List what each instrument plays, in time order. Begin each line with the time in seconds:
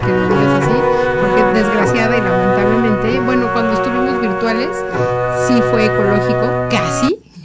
0.00 double bass B2, cello D#4, trumpet F#4, flute B4
0.32 double bass C#3, cello C#4
0.64 double bass D#3, cello B3
1.19 double bass F#3
1.26 flute C#5
1.56 cello A#3
1.83 double bass B2, cello B3, flute D#5
3.09 double bass F#3, cello A#3, flute C#5
4.93 double bass B2, cello B3, flute D#5
6.82 cello C#4